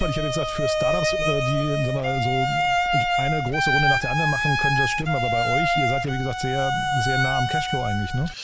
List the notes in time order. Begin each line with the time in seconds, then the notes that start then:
0.00 D#5
2.03 F5
3.52 G5
4.02 G#5
5.05 F5
6.07 F#5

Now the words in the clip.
Weil ich hätte gesagt, für Startups, äh, die sag mal, so eine große Runde nach der anderen machen, könnte das stimmen. Aber bei euch, ihr seid ja wie gesagt sehr, sehr nah am Cashflow eigentlich, ne?